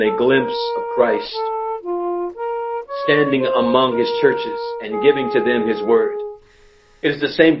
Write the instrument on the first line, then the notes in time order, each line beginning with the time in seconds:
saxophone
0.00 A4
0.25 A#4
1.31 A4
1.80 F4
2.33 A#4
2.85 C#5
3.36 C5
3.86 A#4
4.87 G#4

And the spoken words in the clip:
a glimpse of Christ standing among his churches and giving to them his word. It is the same